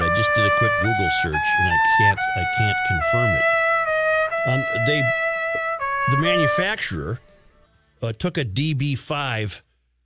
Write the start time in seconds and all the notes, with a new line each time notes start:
0.00 D5
0.84 F#5
1.32 G#5
1.70 A5
2.16 F#5
3.00 E5
3.85 D#5
4.30 E5
5.79 C#5
6.23 D5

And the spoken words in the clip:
I just did a quick Google search, and I can't. I can't confirm it. Um, they, the manufacturer, uh, took a DB5